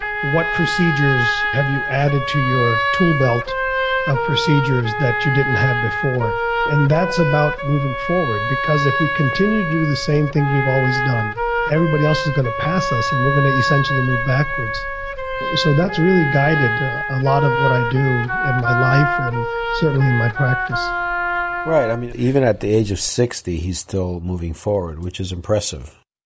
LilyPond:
\new Staff \with { instrumentName = "oboe" } { \time 4/4 \tempo 4 = 87 gis'2. cis''4~ | cis''4 c''4 ais'4 gis'4~ | gis'4 ais'4 b'4 cis''4~ | cis''2. gis'4~ |
gis'8 ais'8 c''4 cis''2~ | cis''2 c''4 gis'4~ | gis'4 ais'4 gis'8 fis'8 f'4 | ais'4 gis'8 fis'8 f'2 | }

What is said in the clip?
What procedures have you added to your tool belt of procedures that you didn't have before? And that's about moving forward because if we continue to do the same things we've always done, everybody else is going to pass us and we're going to essentially move backwards. So that's really guided uh, a lot of what I do in my life and certainly in my practice. Right. I mean, even at the age of 60, he's still moving forward, which is impressive.